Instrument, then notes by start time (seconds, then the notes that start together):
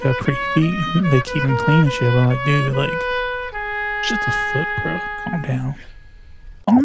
oboe
0.00 B4
0.24 C#5
0.61 D#5
1.02 C#5
1.26 B4
1.48 A#4
1.85 B4
2.29 C#5
2.72 B4
3.52 G#4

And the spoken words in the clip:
got pretty feet and they keep them clean and shit, but like, dude, like, just a foot, bro. Calm down. Calm